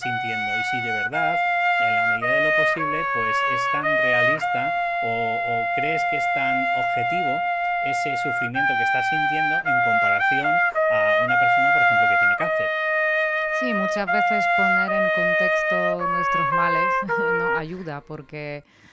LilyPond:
\new Staff \with { instrumentName = "trumpet" } { \time 4/4 \tempo 4 = 109 fis''2 f''2 | dis''4 cis''2 dis''4 | f''1~ | f''2.~ f''8 g''8~ |
g''4. f''4 g''8 f''8 dis''8~ | dis''8 f''2 dis''4.~ | dis''4. f''4. dis''4~ | dis''4 cis''4 c''4 ais'4 | }